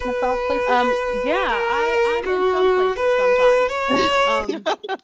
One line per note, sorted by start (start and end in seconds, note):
0.00 1.48 B4
1.48 2.22 A#4
2.25 2.96 F#4
2.96 3.68 B4
3.68 4.42 C#5